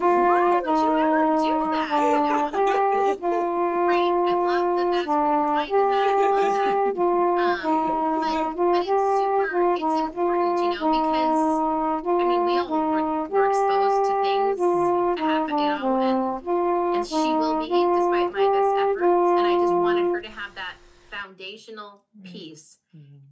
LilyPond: \new Staff \with { instrumentName = "saxophone" } { \time 4/4 \tempo 4 = 95 f'4 dis'2 d'4 | g'4 f'2. | d'4 g'2 f'4 | dis'4. f'8 g'4 f'8 dis'8 |
f'4 dis'2 f'4 | dis'4 g'2 f'4 | dis'8 d'8 c'4 f'4 dis'4 | f'4 g'4 f'2 | }